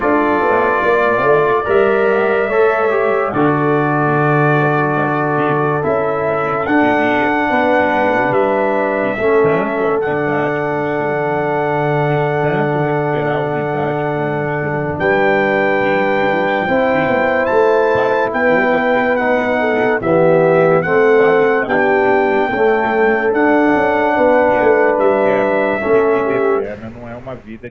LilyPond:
<<
  \new Staff \with { instrumentName = "trumpet" } { \time 4/4 \tempo 4 = 72 d''2 e''2 | d''2. e''4 | fis''2 e''2 | fis''1~ |
fis''2 g''2~ | g''4 a''4 g''4 fis''4 | e''4 fis''4 g''2 | fis''2 e''2 | }
  \new Staff \with { instrumentName = "horn" } { \time 4/4 a'4 d''2 cis''4 | a'1~ | a'4 b'2 a'4~ | a'1~ |
a'2 b'2 | c''2 b'4. a'8 | g'4 a'4 g'4 a'4~ | a'4 b'2 a'8 g'8 | }
  \new Staff \with { instrumentName = "trombone" } { \time 4/4 f'2 ais'4 a'8 g'8 | fis'2. e'4 | d'2. cis'4 | d'1~ |
d'1 | e'2. dis'4 | b4 c'4 d'4 a4 | d'2. cis'4 | }
  \new Staff \with { instrumentName = "tuba" } { \time 4/4 d'8 b8 ais8 a8 g4 a4 | d2. cis'4 | d'4 b4 g4 a4 | d1~ |
d2 g2 | c'8 b8 a4 b2 | e4 a4 b4 cis'4 | d'8 cis'8 b8 a8 g4 a4 | }
>>